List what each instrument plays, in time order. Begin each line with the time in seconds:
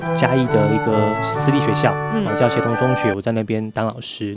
0.00 double bass E3, trombone E4, saxophone B4, trumpet G5
0.45 double bass D3, saxophone A4, trumpet F#5
0.67 trombone D4
0.90 double bass A2, trumpet E5
1.13 trombone C#4
1.33 double bass D3, trombone F#4, trumpet D5
2.24 double bass D4, trombone A4, saxophone D5, trumpet F#5
2.47 double bass C#4
2.69 double bass B3, trombone D4, trumpet G5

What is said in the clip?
嘉义的一个私立学校，嗯，叫协同中学，我在那边当老师。